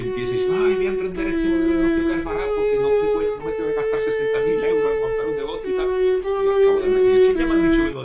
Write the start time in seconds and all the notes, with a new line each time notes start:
0.00 F#4
1.16 E4
2.26 G#4
3.40 A4
5.63 F#4
6.23 G4
6.80 F#4
7.35 E4